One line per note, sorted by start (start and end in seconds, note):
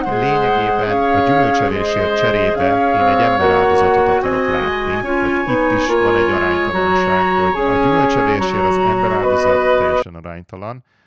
0.00 0.85 G#3
0.00 0.87 C5
0.00 0.83 F#5
0.07 3.39 G#4
0.85 1.69 C#4
0.85 1.71 C#5
0.85 1.70 F5
1.70 2.53 G#3
1.70 2.57 C5
1.70 2.55 D#5
2.54 2.96 C#4
2.54 4.22 C#5
2.54 3.38 F5
2.97 3.39 C4
3.38 4.21 A#3
3.38 5.05 F#4
3.38 4.21 F#5
4.21 4.60 C4
4.21 5.03 D#5
4.21 6.71 G#5
4.60 5.02 G#3
5.02 5.44 C#4
5.02 5.45 F4
5.02 9.20 C#5
5.45 5.87 B3
5.45 5.87 D#4
5.87 6.29 A#3
5.87 6.70 F4
6.29 6.71 G#3
6.71 7.55 F#3
6.71 7.53 F#4
6.71 7.54 A#5
7.53 8.38 C#4
7.53 8.36 G#4
7.53 8.37 G#5
8.37 9.21 F#3
8.37 10.02 F#4
8.37 9.21 A#5
9.21 10.02 B3
9.21 10.02 B4
9.21 10.02 D#5